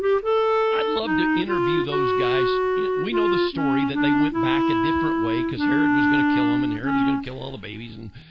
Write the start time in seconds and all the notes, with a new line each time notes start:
0.00 G4
0.22 A4
1.02 D#4
1.46 F4
1.88 F#4
3.09 F4
3.52 C#4
3.92 D4
4.31 E4
5.56 D4
6.81 C#4